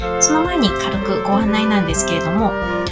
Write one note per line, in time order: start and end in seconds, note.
0.00 0.46 F3
0.00 0.48 A4
0.00 1.44 C5
0.00 0.47 F5
0.46 0.95 C4
0.46 0.97 G4
0.46 0.95 E5
0.95 1.44 F#3
0.95 1.44 A4
0.95 1.92 D5
1.44 1.92 G3
1.44 2.65 G4
1.44 1.91 B4
1.91 2.42 C3
1.91 2.39 C5
1.91 2.41 E5
2.41 2.88 G3
2.41 2.88 A#4
2.41 2.88 D5
2.65 2.88 F4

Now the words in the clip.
その前に軽くご案内なんですけれども、